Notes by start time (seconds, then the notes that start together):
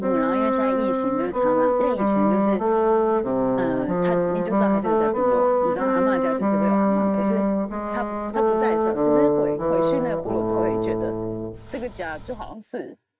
0.00 C4
1.32 B3
1.96 G3
2.58 A3
3.22 C3
3.87 F3
4.49 G3
4.83 A3
5.13 B3
5.77 C4
6.40 G3
7.69 G#3
8.32 A3
8.93 D3
9.57 E3
10.25 A2